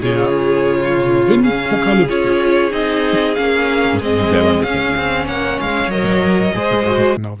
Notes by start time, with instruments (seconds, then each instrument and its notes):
0.00 cello C#3, viola F4, violin G#4 C#5
0.80 violin F4
1.41 viola C#4, violin G#4 F5
2.08 cello C#4, viola F4, violin C#5
2.70 cello C4, viola D#4, violin D#5
3.34 cello A#3, viola C#4, violin F5
3.99 cello G#3, viola C4, violin D#5
4.62 cello C#4, viola C#4, violin F5
4.96 cello C4
5.26 cello A#3, violin C#5 F#5
5.60 cello G#3, violin F5
5.87 cello F#3, viola A#4, violin D#5
6.53 cello G#3, viola G#4, violin C5
6.85 viola F#4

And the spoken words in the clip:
der Winpokalypse. Musste sie selber ein bisschen üben, äh, auszusprechen. Genau, sie wusste gerade nicht genau,